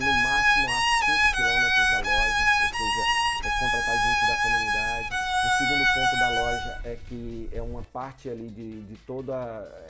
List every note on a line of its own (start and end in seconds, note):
0.00 0.67 G#5
0.67 1.01 A#5
1.01 1.33 G#5
1.33 2.01 F#5
2.04 2.72 G#5
2.72 3.41 A#5
3.42 5.10 G#5
5.10 6.81 F#5